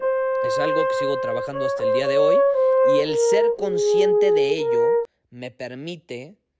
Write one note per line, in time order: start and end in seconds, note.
0.00 1.52 C5
1.52 1.78 C#5
1.79 2.03 C5
2.03 2.54 C#5
2.54 3.05 C5
3.05 3.56 A#4
3.58 4.57 G#4
4.57 5.05 A#4